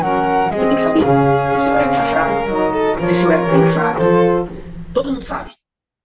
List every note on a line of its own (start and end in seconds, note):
0.00 0.49 F#3
0.00 0.51 C#4
0.00 0.52 A#4
0.00 0.50 F#5
0.50 0.99 G#3
0.50 1.02 C4
0.50 1.99 G#4
0.50 0.99 D#5
1.01 1.49 C#3
1.01 2.49 C#4
1.01 2.47 F5
1.49 1.73 C#4
1.78 1.97 C4
1.97 2.22 A#3
1.97 2.72 A#4
2.26 2.46 G#3
2.46 2.95 F#3
2.46 2.98 D#4
2.46 2.97 D#5
2.72 2.97 A4
2.98 3.46 F3
2.98 3.47 F4
2.98 3.96 A#4
2.98 3.97 C#5
3.46 3.95 E3
3.46 3.72 G4
3.73 3.97 A#3
3.96 4.48 F3
3.96 4.48 F4
3.96 4.45 A4
3.96 4.46 C5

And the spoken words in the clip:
Você tem que saber se o seu ego está fraco, se o seu ego está inflado. Todo mundo sabe.